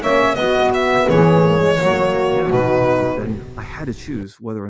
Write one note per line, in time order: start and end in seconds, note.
0.00 0.35 A#3
0.00 0.35 C#4
0.00 0.36 C#5
0.00 0.35 E5
0.35 1.06 B3
0.35 1.43 B3
0.35 1.08 F#4
0.35 0.70 D#5
0.73 1.09 E5
1.08 1.81 E3
1.08 1.78 G#4
1.08 2.51 C#5
1.43 1.58 A#3
1.58 1.76 G#3
1.77 2.50 F#3
1.77 2.49 A#3
1.77 3.21 F#4
2.49 3.21 B2
2.49 3.21 D#4
2.49 3.23 B4